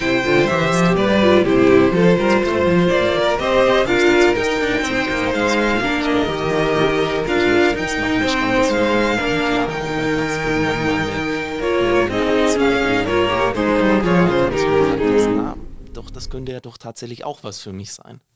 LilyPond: <<
  \new Staff \with { instrumentName = "violin" } { \time 4/4 \tempo 4 = 124 g''4 e''4 d''4 c''4~ | c''2 d''4 dis''4 | f''4 g''2 f''4~ | f''8 dis''2~ dis''8 f''4 |
g''2 f''2 | g''1 | cis''4 dis''4 f''4 cis''4 | c''4 cis''8 c''8 ais'4 gis'4 | }
  \new Staff \with { instrumentName = "violin" } { \time 4/4 c''2 b'4 g'4 | a'8 ais'8 c''4. ais'8 c''4 | ais'2 c''2 | ais'1~ |
ais'4 c''2 ais'4~ | ais'1~ | ais'4 gis'2 ais'4 | dis'4 f'4 g'4 dis'4 | }
  \new Staff \with { instrumentName = "viola" } { \time 4/4 e'8 f'8 g'4. f'8 e'4 | f'2. g'4 | f'4 dis'2. | d'4 g'2 f'4 |
dis'2. d'4 | dis'1 | f'4 dis'4 cis'8 dis'8 f'8 g'8 | gis'2 dis'8 cis'8 c'4 | }
  \new Staff \with { instrumentName = "cello" } { \time 4/4 c8 d8 e8 f8 g4 c4 | f8 g8 a8 f8 ais4 c'4 | d'4 dis'8 d'8 c'8 ais8 gis4 | ais4 dis2 d'4 |
dis'4 c'4 gis4 ais4 | dis1 | ais4 c'4 cis'4 ais4 | gis8 g8 f8 cis8 dis4 gis,4 | }
>>